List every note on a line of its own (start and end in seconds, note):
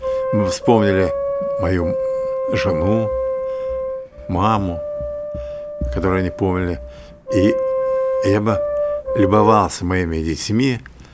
0.00 0.58 C5
0.60 1.77 C#5
1.78 4.11 C5
4.11 7.26 D5
7.26 8.43 C5
8.45 9.04 D5
9.05 9.34 C5
9.34 9.63 A#4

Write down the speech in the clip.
Мы вспомнили мою жену, маму, которую они помнили. И я бы любовался моими детьми,